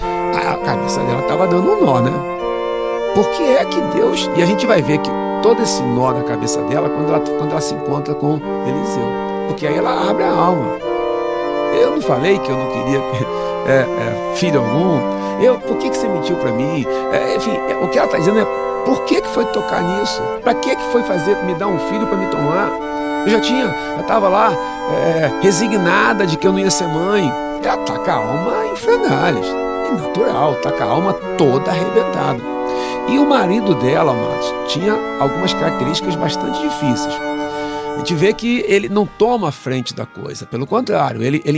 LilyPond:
<<
  \new Staff \with { instrumentName = "violin" } { \time 4/4 \tempo 4 = 50 c''2 d''4. c''8 | ais'4 a'2 ais'4 | c''4 d''4 dis''4 d''4~ | d''4 c''4 e''2 |
fis''4 g''4 e''4 fis''4 | g''2 fis''4 e''4 | fis''8 e''8 d''4 cis''4 b'4 | d''4 e''4 fis''2 | }
  \new Staff \with { instrumentName = "saxophone" } { \time 4/4 a'8 ais'8 c''4. ais'8 a'4 | g'4 fis'2 g'4 | a'4 b'4 c''2 | b'4 g'4 c''2~ |
c''4 b'4 a'2 | b'4 a'2 b'4 | fis'4. gis'8 ais'4 fis'4~ | fis'4 a'2. | }
  \new Staff \with { instrumentName = "saxophone" } { \time 4/4 f'2~ f'8 g'8 d'4~ | d'1 | dis'4 f'4 g'4 gis'8 f'8 | d'4 dis'4 g'2 |
a'4 d'4 e'4 d'4~ | d'4 e'4 d'2 | cis'4 d'8 e'8 fis'4 d'4~ | d'4 cis'4 d'2 | }
  \new Staff \with { instrumentName = "bassoon" } { \time 4/4 f8 g8 a8 f8 ais4 fis4 | g4 d2 g4 | f4 dis8 d8 c4 f4 | g4 c4 c'4 b4 |
a4 b4 cis'4 d'4 | b4 cis'4 d'4 gis4 | ais4 b4 fis4 b,4 | b4 a8 g8 fis8 d4. | }
>>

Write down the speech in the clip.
A cabeça dela estava dando um nó, né? Porque é que Deus. E a gente vai ver que todo esse nó da cabeça dela quando ela, quando ela se encontra com Eliseu. Porque aí ela abre a alma. Eu não falei que eu não queria é, é, filho algum. Eu, por que, que você mentiu para mim? É, enfim, é, o que ela está dizendo é por que, que foi tocar nisso? Para que, que foi fazer me dar um filho para me tomar? Eu já tinha, já estava lá é, resignada de que eu não ia ser mãe. Ela com a alma em frangalhos. E natural, com a alma toda arrebentada. E o marido dela, amados, tinha algumas características bastante difíceis. A gente vê que ele não toma a frente da coisa, pelo contrário, ele, ele